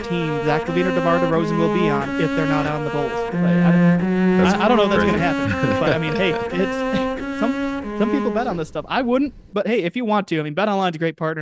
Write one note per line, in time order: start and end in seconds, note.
0.00 0.66 A#3
0.66 1.33 C4
1.33 2.00 G#3
2.04 2.67 C#4
2.67 3.32 A#3
3.32 3.99 F3
4.01 4.51 F#3
4.52 5.18 G#3
5.18 5.50 C#4
5.50 5.83 C4
5.87 6.50 A#3
6.50 7.17 C4
7.19 7.82 C#4
7.82 8.49 G#3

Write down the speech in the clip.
team Zach LaVine or DeMar DeRozan will be on if they're not on the Bulls. Like, I don't, I, I don't know if that's going to happen, but I mean, hey, it's some some people bet on this stuff. I wouldn't, but hey, if you want to, I mean, Bet Online's a great partner